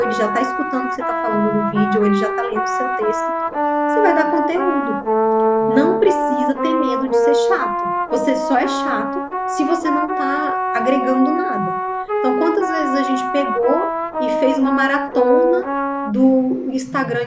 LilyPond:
\new Staff \with { instrumentName = "trombone" } { \time 4/4 \tempo 4 = 119 fis'2 e'4. fis'8 | g'4 fis'4 e'4 d'4~ | d'4 cis'4 a2 | d'4 c'4 ais4 f'4 |
dis'4 cis'4. fis'4 f'8 | fis'1 | gis'4 fis'2 e'4 | dis'4 cis'4 b4 cis'4 | }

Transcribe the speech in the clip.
ele já está escutando o que você está falando no vídeo, ou ele já está lendo o seu texto. Você vai dar conteúdo. Não precisa ter medo de ser chato. Você só é chato se você não está agregando nada. Então, quantas vezes a gente pegou e fez uma maratona do Instagram